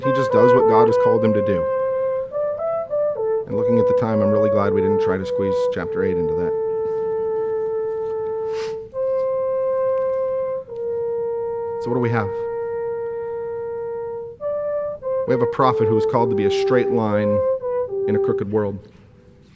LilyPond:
\new Staff \with { instrumentName = "horn" } { \time 4/4 \tempo 4 = 104 c''8 b'8 a'8 b'8 c''2 | d''8 e''8 d''8 a'8 b'4 cis''4 | a'4 b'4 a'2~ | a'2.~ a'8 c''8~ |
c''2~ c''8 ais'4.~ | ais'1~ | ais'4 d''4 c''8 ais'8 a'4 | g'4. c''4 b'8 g'4 | }